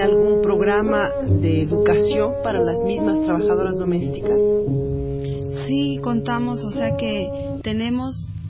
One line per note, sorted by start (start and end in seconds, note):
0.00 0.85 G#3
0.86 1.25 C#4
1.25 1.67 G2
1.70 2.10 G#3
2.10 2.52 C#4
2.55 2.97 A#3
2.97 3.37 D#4
3.37 3.58 G#3
3.61 3.80 F#3
3.80 4.00 F3
4.00 4.21 C#3
4.22 4.64 G#3
4.66 6.74 C#3
6.74 7.58 C#4